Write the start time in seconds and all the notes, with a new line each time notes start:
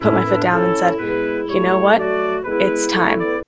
0.00 A2 A3 C#4 E4
0.22 B3 D4
0.47 A3 C#4 E4 A4
0.97 G#3 B3 B4
1.48 G3 A3 C#5
1.95 F#3 F#4 D5
2.42 G#3 B3 E4 B4
2.93 A3 C#5
3.18 B3 D5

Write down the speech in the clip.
put my foot down and said, you know what? It's time.